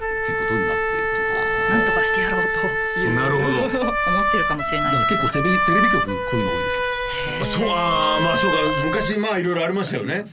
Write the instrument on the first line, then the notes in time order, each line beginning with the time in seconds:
oboe
0.00 A4
3.81 D5
4.57 E5
5.32 D5
6.07 B4
7.61 C5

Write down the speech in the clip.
ということになっているとなんとかしてやろうというなるほど 思ってるかもしれない結構テレビテレビ局、こういうの多いですね。そうあまあそうか、昔、まあいろいろありましたよね。